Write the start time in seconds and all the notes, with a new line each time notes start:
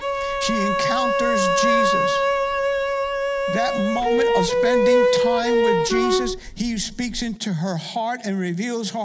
0.00 C#5
4.03 A#4
4.48 B4
5.42 A#4
5.89 F#4